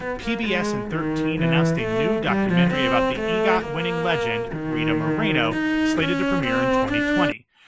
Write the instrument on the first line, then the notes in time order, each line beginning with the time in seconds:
cello
0.00 B3
0.21 A#3
0.45 G#3
0.92 D#3
1.38 E3
1.77 A3
2.27 G3
2.49 F3
2.70 C4
3.16 A3
3.60 A#3
4.52 D#3
5.52 D#4
6.00 C#4
6.43 C4
6.88 D4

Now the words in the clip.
PBS and 13 announced a new documentary about the EGOT winning legend, Rita Moreno, slated to premiere in 2020.